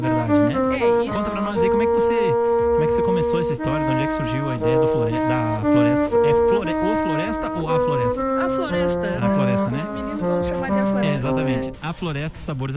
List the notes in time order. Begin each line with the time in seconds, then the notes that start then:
0.00 D#4
0.27 D4
0.52 C4
0.79 A#3
1.05 G#3
1.54 A#3
3.58 D#4
4.59 D#3
5.09 D#4
5.61 D4
6.10 A#3
6.62 D#4
7.65 B3
8.15 C4
8.69 F3
9.20 G3
9.69 G#3
10.19 F3
10.67 G3
11.21 C3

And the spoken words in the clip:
verdade, né? É, isso. Conta pra nós aí como é que você. Como é que você começou essa história? De onde é que surgiu a ideia do flore, da floresta? É flore, o floresta ou a floresta? A floresta. A né? floresta, né? Feminino vamos chamar de a floresta. É, exatamente. A floresta sabores